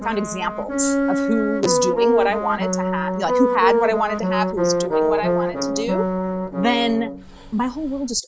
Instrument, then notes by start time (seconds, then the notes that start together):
bassoon
0.00 G#3
0.68 C#4
1.63 B3
1.95 A#3
2.29 G#3
2.58 F#3
3.25 B3
3.59 A#3
3.90 G#3
4.20 F#3
4.56 F3
4.89 D#3
5.21 F3
5.52 C#3
5.87 F#3
6.50 C#3